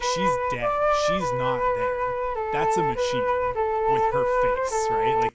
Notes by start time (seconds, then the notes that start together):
0.00 B4
0.60 D5
1.19 B4
2.35 A4
2.95 B4
3.54 A4
4.11 B4
4.55 C5
4.71 A4